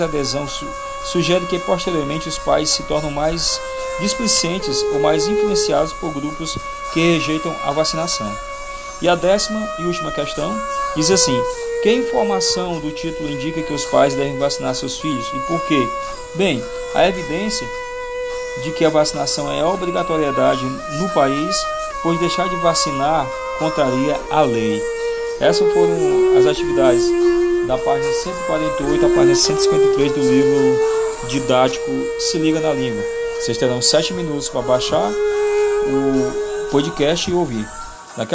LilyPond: \new Staff \with { instrumentName = "viola" } { \time 4/4 \tempo 4 = 52 cis''2. c''4 | gis'4 cis''2. | dis''4 cis''8 b'8 ais'4 b'4~ | b'4 cis''4 b'2~ |
b'4 cis''4 dis''4 cis''4 | c''4 ais'4 gis'8 fis'8 f'4 | ais'8 c''8 f'8 g'8 a'4 ais'4~ | ais'2 gis'2 | }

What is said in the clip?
adesão sugere que posteriormente os pais se tornam mais displicentes ou mais influenciados por grupos que rejeitam a vacinação. E a décima e última questão diz assim: que informação do título indica que os pais devem vacinar seus filhos e por quê? Bem, a evidência de que a vacinação é obrigatoriedade no país, pois deixar de vacinar contraria a lei. Essas foram as atividades da página 148 à página 153 do livro didático Se Liga na Língua. Vocês terão sete minutos para baixar o podcast e ouvir. Daqui